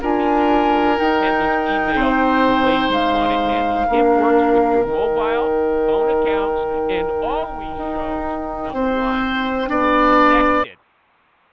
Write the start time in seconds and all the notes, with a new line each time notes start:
0.00 D4 F4 A#4 G#5
0.96 D#4 G5
1.95 C4 C5
2.89 G#3 F5
3.87 A#3 D4 A#4
4.83 D#3 D#4 G5
7.76 D#4
8.72 C4 C5
9.66 B3 D4 D5